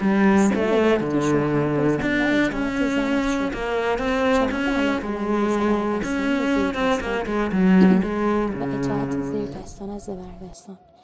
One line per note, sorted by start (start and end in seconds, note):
0.00 0.50 G3
0.54 1.00 A3
1.00 2.00 D3
2.01 2.51 D4
2.52 3.52 C#4
3.53 3.98 A#3
3.98 4.48 C4
4.51 5.01 C#4
5.01 6.01 G#3
6.03 6.74 C#4
6.74 6.99 C4
7.00 7.25 A#3
7.26 7.51 G#3
7.52 8.02 F#3
8.02 8.52 G#3
8.53 9.53 C#3